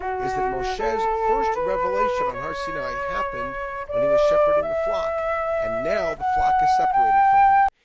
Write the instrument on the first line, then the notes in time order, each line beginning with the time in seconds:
flute
0.00 F#4
0.78 A4
1.55 B4
2.33 C#5
3.87 D5
4.62 E5
6.17 F#5
6.92 G5